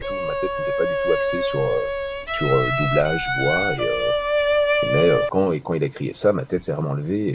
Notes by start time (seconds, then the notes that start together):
0.01 C#5
2.26 E5
3.04 F#5
3.78 D5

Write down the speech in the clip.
tout, ma tête n'était pas du tout axée sur, euh, sur euh, doublage, voix. Et, euh, et mais quand, et quand il a crié ça, ma tête s'est vraiment levée et